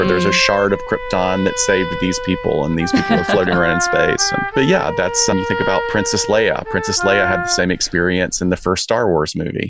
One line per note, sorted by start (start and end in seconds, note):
0.00 0.68 C5
0.68 2.77 B4
2.78 3.48 G4
3.49 4.17 F4
4.17 4.52 G4
4.52 4.86 A4
4.86 6.60 A#4
6.64 6.96 A4
6.96 7.66 F4